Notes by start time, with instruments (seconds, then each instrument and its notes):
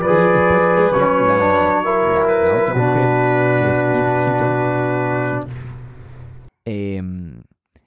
0.00 tuba F3, trombone G#4, horn B4, trumpet D5
0.91 tuba F#3, trombone C#4, trumpet C#5
1.38 trombone D4
1.84 trombone E4, horn A#4
2.27 trumpet B4
2.73 tuba B2, trombone D4, horn F#4